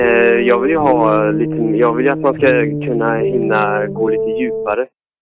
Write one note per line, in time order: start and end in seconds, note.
0.00 0.79 G3
0.80 2.38 D#3
2.39 3.17 D3
3.17 3.95 G3
3.95 4.74 A3